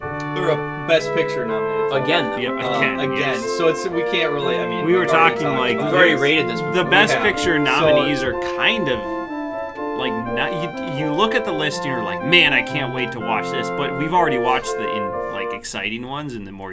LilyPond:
<<
  \new Staff \with { instrumentName = "trumpet" } { \time 4/4 \tempo 4 = 123 d''2 e''4 c''4 | d''4 e''4 g'4 c''4 | d''4 c''4 d''4 e''4 | f''2 d''8 e''8 f''4 |
g''4 a''2.~ | a''4 g''2. | a''4 g''2 f''4~ | f''4 d''4 c''4 d''4 | }
  \new Staff \with { instrumentName = "horn" } { \time 4/4 a'2 b'4 a'4 | g'2. f'4~ | f'2. g'4 | f'4 a'4 ais'4 a'4 |
c''2. e''4 | a'4 d''4 c''2~ | c''2~ c''8 ais'8 a'4~ | a'4 f'4 c''4. ais'8 | }
  \new Staff \with { instrumentName = "trombone" } { \time 4/4 fis'2 e'2 | d'4 c'2. | ais4 f4 ais2 | c'4 f'2. |
g'4 f'2 e'4 | f'2 e'8 d'8 e'4 | f'4. d'8 e'4 c'4~ | c'4 ais4 f'2 | }
  \new Staff \with { instrumentName = "tuba" } { \time 4/4 d2 gis4 a4 | b4 c'2 a4 | ais4 a4 ais4 g4 | a4 f4 ais8 c'8 d'4 |
e'4 f'4. e'8 d'8 cis'8 | d'8 c'8 ais4 c'8 ais8 a8 g8 | f4 c'4 c4 f4~ | f4 ais4 a4 ais4 | }
>>